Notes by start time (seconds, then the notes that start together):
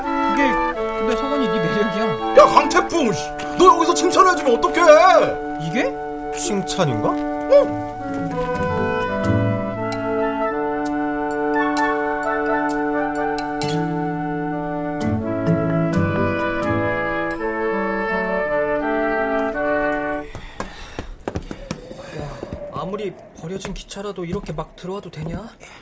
0.00 C#4 E4 E5 A5
0.37 B3 D5
0.71 A3 A4 C#5 E5
2.18 E4 G5
2.55 A5
2.71 G5
2.90 D3 D4 A4 F#5
6.86 D4
7.98 C#4
8.29 B3 B4
8.68 A3
9.06 G3 E5
9.75 A3 C#4 A4
10.49 D3 D4 F#5
14.50 D4
15.18 C#4 E4 E5
15.91 G#3 B4 D5
16.63 E3 G#4
17.37 A3 A4 C#5
17.70 G3
18.06 F#3 A3
18.12 D5
18.44 D3 D4
18.79 A3 G4 E5
19.17 C#4
19.51 D3 D4 F#4 D5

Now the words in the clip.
그게 근데 석원이 네 매력이야. 야 강태풍, 너 여기서 칭찬해주면 어떡해? 이게? 칭찬인가? 아무리 버려진 기차라도 이렇게 막 들어와도 되냐?